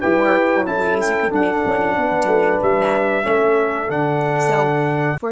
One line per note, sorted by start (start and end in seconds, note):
0.00 0.66 E4
0.00 0.65 G4
0.00 0.65 B4
0.00 0.65 G5
0.65 1.30 C#4
0.65 1.29 E4
0.65 1.96 A4
0.65 0.98 A5
1.00 1.32 G5
1.29 3.23 D4
1.29 1.63 D4
1.29 2.62 F#5
1.65 1.97 C#4
1.96 2.26 B3
1.96 3.25 B4
2.26 2.59 A3
2.61 3.24 G3
2.61 3.90 E5
3.23 3.88 A3
3.23 3.87 C#4
3.23 5.18 A4
3.88 5.17 D3
3.88 5.17 D4
3.88 5.18 F#5